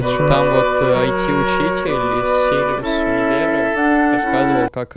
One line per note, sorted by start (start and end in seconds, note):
0.00 0.93 B3
0.00 2.81 F#4
0.00 0.93 B4
0.00 0.94 D5
0.93 1.85 F#3
0.93 1.86 A#4
0.93 1.88 C#5
1.85 2.78 B3
1.85 2.81 B4
1.85 2.81 D5
2.78 3.72 C#4
2.78 3.75 E4
2.78 4.68 A4
2.78 3.76 E5
3.74 4.21 D4
3.74 4.22 D4
3.74 4.68 F#5
4.21 4.68 C#4
4.21 4.68 E4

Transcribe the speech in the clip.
Мгм. чё? Там вот э, IT-учитель из Сириус универа рассказывал, как